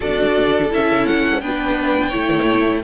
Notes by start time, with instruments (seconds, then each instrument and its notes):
0.00 cello D4, viola F#4, violin A4 D5
0.69 cello C#4, viola E4, violin E5
1.06 violin F#5
1.41 cello B3, viola D4, violin B4 G5
2.08 cello A3, viola E4, violin C#5